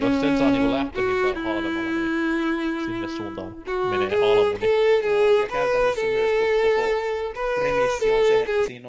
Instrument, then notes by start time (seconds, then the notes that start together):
violin
0.00 C#4
0.94 F#4
1.34 E4
3.66 F#4
4.10 G#4
4.61 A4
5.03 G#4
5.49 B4
5.95 A4
7.35 B4
7.99 A4
8.46 G#4